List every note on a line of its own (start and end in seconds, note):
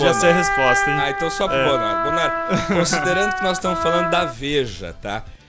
0.00 1.44 G4
1.44 2.88 E4
2.89 3.61 F#4
3.63 4.35 E4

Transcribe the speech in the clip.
já sei a resposta, hein? Ah, então só pro É. Bonoro. Bonoro, considerando que nós estamos falando da Veja, tá?